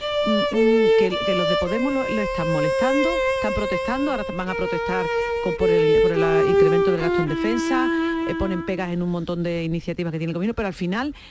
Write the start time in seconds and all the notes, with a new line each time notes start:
0.00 D5
0.53 A4
1.10 D5
1.65 C5
4.46 A#4
5.58 A4
6.14 G4
6.99 F4
7.27 E4